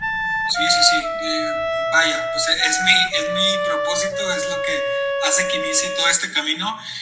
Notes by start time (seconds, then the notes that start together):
0.00 A5
0.53 F5
1.01 E5
2.58 F#5
3.11 D5
4.11 C#5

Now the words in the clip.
Sí, sí, sí. vaya, pues es mi, es mi propósito, es lo que hace que inicie todo este camino.